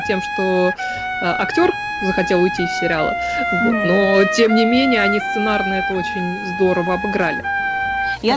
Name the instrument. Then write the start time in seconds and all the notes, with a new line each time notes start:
trumpet
0.00 G#5
0.77 F#5
1.50 G#5
2.57 F#5
2.97 F5
3.71 D#5
4.48 F5
5.20 G5
5.94 G#5
7.42 G5